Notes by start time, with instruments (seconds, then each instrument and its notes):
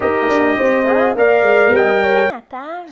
0.00 tuba D#4, trombone G4, horn A#4, trumpet D#5
0.28 tuba D4
0.57 tuba C4, horn C5
0.87 trombone G#4
1.15 tuba A#3, trombone A#4, horn D5, trumpet F5
1.42 tuba G#3
1.71 tuba G3, horn D#5, trumpet G5
2.03 horn C#5